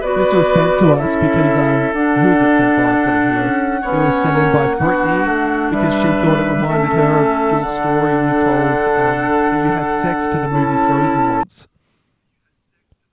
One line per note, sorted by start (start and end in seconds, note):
0.00 0.97 B3
0.00 0.98 F#4
0.00 0.95 B4
0.00 0.98 D5
0.96 1.93 C#4
0.96 1.93 E4
0.96 3.81 A4
0.96 1.93 E5
1.93 3.33 D4
1.93 3.82 D4
1.93 5.72 F#5
3.33 3.81 C#4
3.81 4.31 B3
3.81 4.77 C#4
3.81 4.76 C#5
4.32 4.80 A#3
4.77 5.25 B3
4.77 6.69 D4
4.77 5.72 F#4
5.25 5.70 A3
5.70 6.65 G3
5.70 6.68 B4
5.70 7.62 E5
6.68 7.62 A3
6.68 7.63 C#4
6.68 11.43 A4
7.62 10.48 D3
7.62 10.49 D4
7.62 10.47 F#5
10.50 11.43 C#4
10.50 11.43 E4
10.50 11.43 A5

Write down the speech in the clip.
This was sent to us because um, who was it sent by? I've got it here. It was sent in by Brittany because she thought it reminded her of your story you told um that you had sex to the movie Frozen once.